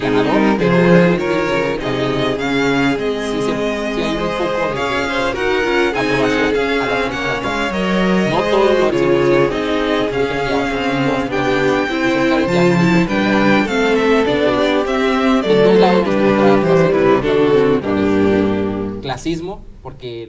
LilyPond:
<<
  \new Staff \with { instrumentName = "violin" } { \time 4/4 \tempo 4 = 101 gis'8 ais'8 c''4 cis''4 dis''4 | f''4 dis''2. | f''4 fis''4 gis''8 fis''8 f''4 | fis''8 f''8 dis''2 cis''4 |
dis''4 f''2 g''4~ | g''4 a''4 g''4 f''8 e''8 | d''4 e''4 d''8 c''8 b'4 | c''8 b'8 a'4 g'2 | }
  \new Staff \with { instrumentName = "violin" } { \time 4/4 dis'4 gis'4 ais'4 gis'4~ | gis'2. c''4 | cis''8 c''8 ais'4 gis'2 | cis''2 c''4 gis'4~ |
gis'2. g'4 | c''2 b'4 a'4~ | a'8 g'4. a'4 g'4~ | g'8 e'8 fis'4 d'2 | }
  \new Staff \with { instrumentName = "viola" } { \time 4/4 c'4 f'2 dis'4 | cis'4 c'2 gis'4~ | gis'4 fis'8 f'8 dis'4 cis'4~ | cis'4 ais'4 gis'8 fis'8 f'4 |
dis'4 cis'2 d'4 | e'4 f'8 e'8 d'4 c'4 | d'4 c'4 a4 d'4 | g4 d'8 c'8 ais2 | }
  \new Staff \with { instrumentName = "cello" } { \time 4/4 gis8 g8 f4 dis8 cis8 c4 | cis4 gis2. | cis'4 dis'8 cis'8 c'4 cis'8 c'8 | ais8 gis8 fis4 gis4 cis4 |
c'4 cis'4 c'4 b4 | c'4 f4 g4 a4 | b4 c'4 fis4 g4 | e8 c8 d4 g,2 | }
>>